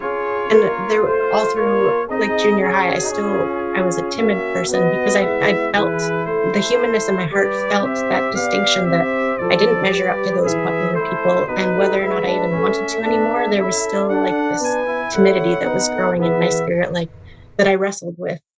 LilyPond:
<<
  \new Staff \with { instrumentName = "trumpet" } { \time 4/4 \tempo 4 = 115 cis''2 c''4 cis''4 | dis''4 gis'2. | e''4 dis''4 e''4 b'4 | c''2 d''4 e''4 |
f''4 e''4 d''2 | e''4 c''4 b'4 e''4~ | e''2. fis''4 | gis''4 fis''2 e''4 | }
  \new Staff \with { instrumentName = "horn" } { \time 4/4 gis'4 ais'4 c''4 ais'4 | gis'4. fis'8 f'2 | fis'2 e'4 gis'4 | a'2 b'4 c''4 |
d''4 c''2 b'4~ | b'4 a'4 fis'4 b'4~ | b'8 a'4 gis'8 a'2 | b'4 cis''4 b'8 a'8 gis'4 | }
  \new Staff \with { instrumentName = "trombone" } { \time 4/4 f'1 | dis'4 cis'8. dis'16 cis'2~ | cis'4 b2 e'4~ | e'2 g'2~ |
g'2 a'4 g'4 | gis'4 e'4 dis'4 e'8 d'8 | cis'4 d'4 e'4 d'4~ | d'8 e'4. dis'4 b4 | }
  \new Staff \with { instrumentName = "tuba" } { \time 4/4 cis'4 ais4 a4 ais4 | c'4 cis'2. | ais4 b4 gis4 e4 | a2 g4 c'4 |
b4 c'4 f4 g4 | e4 a4 b8 a8 gis4 | a4 b4 cis'4 d'4 | b4 a4 b4 e4 | }
>>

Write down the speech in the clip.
And there, all through like junior high, I still, I was a timid person because I, I felt the humanness in my heart felt that distinction that I didn't measure up to those popular people. And whether or not I even wanted to anymore, there was still like this timidity that was growing in my spirit, like that I wrestled with